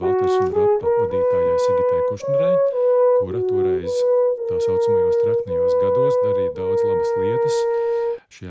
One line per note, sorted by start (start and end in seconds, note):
0.01 0.52 F#4
0.52 0.79 G#4
0.82 1.09 A#4
1.09 2.18 B4
2.20 2.71 C#5
2.71 3.26 B4
3.27 3.82 F#4
3.83 4.37 B4
4.37 5.46 A#4
5.46 6.55 B4
6.55 8.18 A#4